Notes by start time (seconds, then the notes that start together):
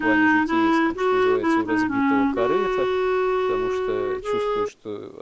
0.00 D#4
0.46 E4
0.94 F#4
1.40 E4
1.64 D#4
1.88 C#4
2.33 F#4
4.21 G#4